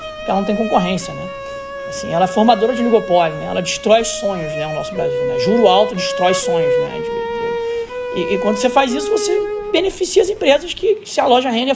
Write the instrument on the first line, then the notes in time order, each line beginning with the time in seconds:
violin
0.00 D#5
1.00 C#5
3.97 D#5
4.95 B4
5.95 C#5
6.42 B4
6.88 A#4
7.88 B4
8.87 G#4